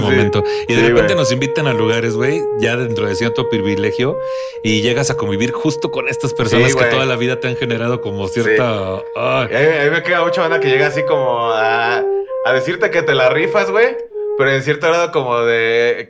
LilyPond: \new Staff \with { instrumentName = "horn" } { \time 4/4 \tempo 4 = 132 gis'4. ais'8 c''4 ais'4~ | ais'8 gis'4. ais'2~ | ais'4 c''4 ais'2~ | ais'1~ |
ais'1~ | ais'2 c''4 g'4 | c''4 ais'8 gis'8 g'4 c''4 | ais'2. gis'4 | }